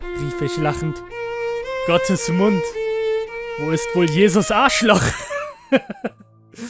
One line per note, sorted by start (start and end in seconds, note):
0.02 1.10 F4
1.10 1.63 A#4
1.63 2.17 C5
2.17 2.71 A#4
2.73 3.27 A4
3.27 4.36 A#4
4.38 4.88 D#5